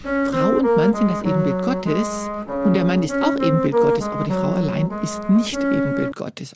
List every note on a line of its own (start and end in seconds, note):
0.04 0.32 C#4
0.32 0.62 C4
0.63 0.92 A#3
0.92 1.23 G#3
1.23 1.84 F#3
1.84 2.45 G#3
2.46 3.08 C#3
3.08 3.38 C#4
3.38 3.69 C4
3.71 3.99 A#3
3.99 4.28 G#3
4.28 4.88 F#3
4.88 5.49 G#3
5.51 6.12 C#4